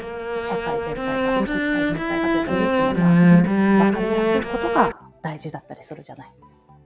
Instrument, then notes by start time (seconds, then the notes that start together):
cello
0.00 A#3
0.96 C4
1.46 D4
1.97 E4
2.46 C4
2.95 F3
3.46 G3
3.93 A3
4.43 A#3